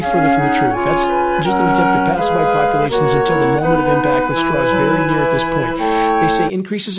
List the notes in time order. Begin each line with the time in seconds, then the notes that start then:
0.00 C#4 G#4 F5
0.36 D#4 F#5
0.69 C#3 F4 C#5 G#5
1.08 B4
1.44 F#3 C#4 A#4 F#5
2.16 G#3 G#4 B4 F5
2.88 A#3 F#4 C#5 F#5
3.25 E4
3.58 B3 D#4 B4
4.29 E3 E4 G#5
4.70 F#3
5.07 E3
5.77 A3 C#5 G5